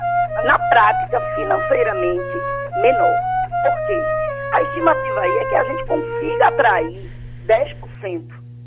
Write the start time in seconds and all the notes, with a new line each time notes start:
0.00 F5
0.27 D#5
0.58 F5
0.79 F#5
1.08 D#5
2.15 C#5
2.71 F5
3.19 F#5
3.51 F5
3.75 D#5
4.27 C#5
4.79 C5
5.87 A#4